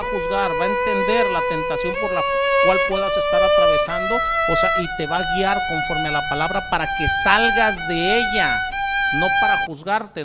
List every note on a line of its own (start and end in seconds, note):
0.00 1.94 B4
1.94 2.90 C#5
2.91 3.88 D5
3.88 4.83 E5
4.83 6.77 F#5
6.80 7.76 G5
7.77 8.71 F#5
8.71 9.67 G5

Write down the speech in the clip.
a juzgar, va a entender la tentación por la cual puedas estar atravesando, o sea, y te va a guiar conforme a la palabra para que salgas de ella, no para juzgarte.